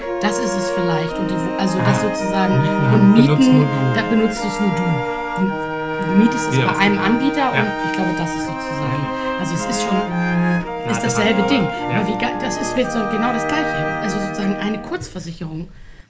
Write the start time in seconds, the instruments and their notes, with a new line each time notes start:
0.00 cello A#3, saxophone F4, oboe A#4, violin C#5
1.08 cello C4, saxophone D#4, violin D#5
1.64 oboe G#4
2.18 cello G3, oboe A#4
3.25 cello G#3, oboe C5, violin F5
4.34 cello A#3, saxophone D4, oboe A#4
5.44 cello D#3, saxophone D#4, violin G5
7.35 cello D#4
8.45 cello C4, oboe C5
9.56 cello G#3, violin F5
10.06 cello F3, oboe G#4, violin G5
10.36 violin G#5
10.63 cello A#3, oboe A#4, violin F5
11.20 saxophone C4
11.74 cello A#2, saxophone D4
12.28 oboe G#4
12.52 violin D#5
12.81 cello D#3, saxophone A#3, oboe G4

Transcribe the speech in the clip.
Das ist es vielleicht. Und die, also Ah, das sozusagen. Mieten und haben- Mieten, benutzt nur du. Da benutzt es nur du. Du, du mietest es Ja, bei einem geht. Anbieter Ja. und ich glaube, das ist sozusagen. Okay. Also es ist schon. Nah ist dasselbe dran, aber- Ding. ja. Aber wie, das ist jetzt so genau das Gleiche. Also sozusagen eine Kurzversicherung.